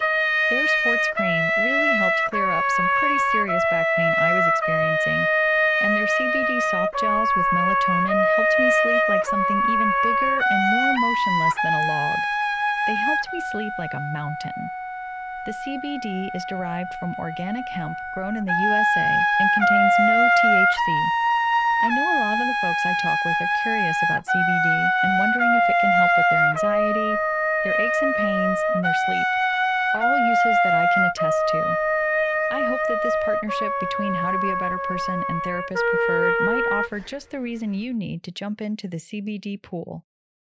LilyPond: \new Staff \with { instrumentName = "trumpet" } { \time 4/4 \tempo 4 = 52 dis''4 e''4 cis''4 e''4 | dis''2 cis''4 dis''4 | cis''4 fis''8 b''8 gis''4. fis''8~ | fis''1 |
gis''4 f''4 ais''4 gis''4~ | gis''4 fis''4 f''4 dis''4~ | dis''4 fis''4 f''4 dis''4~ | dis''4 cis''2 ais'4 | }